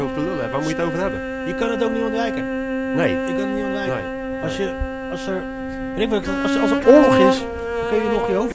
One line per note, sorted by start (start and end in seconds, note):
0.00 6.23 C4
6.25 6.82 C#4
6.83 7.36 C4
7.36 8.50 A#3